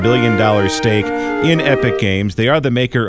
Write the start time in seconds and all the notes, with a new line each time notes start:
0.00 D4 F4 A#4 F5
0.51 D#4 G5
0.99 A#3 D4 F5
1.25 G#4
1.52 C4 D#4 G4 D#5
1.77 A#3 G4